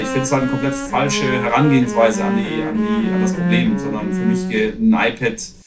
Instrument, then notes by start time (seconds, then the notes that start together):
cello
0.00 C4
0.28 C#4
0.90 G#3
1.51 A#3
1.84 G#3
2.13 G3
2.47 D#3
2.75 G#3
3.03 F#3
3.36 F3
3.67 C#3
4.01 F#3